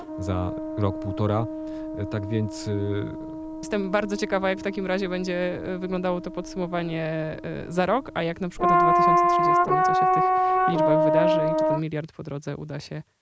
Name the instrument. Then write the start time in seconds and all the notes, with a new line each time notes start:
trombone
0.00 D#4
8.60 F4
9.68 F#4
10.74 D#4